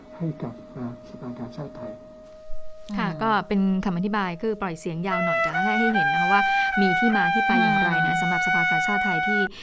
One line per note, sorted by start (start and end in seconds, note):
0.00 5.10 D#5
5.10 5.49 E5
5.53 5.92 F#5
5.94 6.72 G5
6.72 7.11 F#5
7.12 7.91 G5
7.91 9.47 F#5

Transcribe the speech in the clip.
ให้กับสภากาชาดไทยค่ะก็เป็นคำอธิบายคือปล่อยเสียงยาวหน่อยแต่ให้ให้เห็นนะคะว่ามีที่มาที่ไปอย่างไรนะสำหรับสภากาชาดไทยที่